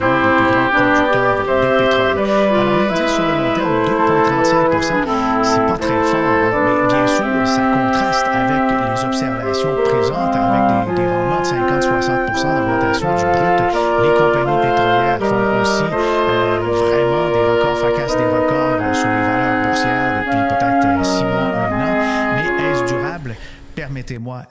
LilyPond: <<
  \new Staff \with { instrumentName = "flute" } { \time 4/4 \tempo 4 = 83 c''4 d''4 e''4 d''4 | e''4 c''4 b'4 a'4 | c''4 d''4 e''2~ | e''2 f''4 gis''4 |
g''2 f''4 d''4 | f''4 dis''2 d''4~ | d''4 dis''4 fis''2 | f''4 dis''2 cis''4 | }
  \new Staff \with { instrumentName = "oboe" } { \time 4/4 g'2 c''4 b'4~ | b'4. a'4 gis'8 e'4 | a'4. g'2~ g'8~ | g'4 c''2.~ |
c''4. ais'8 a'4 ais'4 | c''4 ais'4 c''4 ais'4~ | ais'2 gis'2~ | gis'4 ais'4 gis'2 | }
  \new Staff \with { instrumentName = "clarinet" } { \time 4/4 e'4 d'8 g'2 f'8 | e'2~ e'8. d'16 c'4 | e'4 d'4 c'2~ | c'4 g'4 c'4 f'4~ |
f'4 e'4 f'2~ | f'4 g'4 f'2~ | f'4 dis'2. | cis'4. c'16 ais16 c'4 f'4 | }
  \new Staff \with { instrumentName = "bassoon" } { \time 4/4 c'4 b4 c'4 g4 | gis4 a4 e4 a,4 | a4 b4 c'2~ | c'4. ais8 gis8 g8 f4 |
c'4 c4 f4 ais4 | a4 g4 a4 ais4~ | ais4 b4 c'2 | cis'4 fis4 gis4 cis4 | }
>>